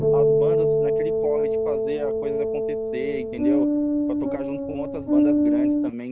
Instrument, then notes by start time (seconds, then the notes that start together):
tuba
0.00 A3
3.37 D4
4.22 C#4
5.07 D4